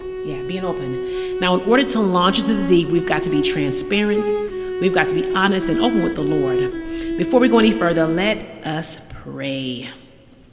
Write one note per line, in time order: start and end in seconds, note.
0.00 2.24 F#4
2.24 2.80 C#4
2.81 3.92 F#4
3.92 4.48 G#4
4.49 5.59 F#4
5.59 6.15 E4
6.18 6.71 F#4
6.71 8.39 E4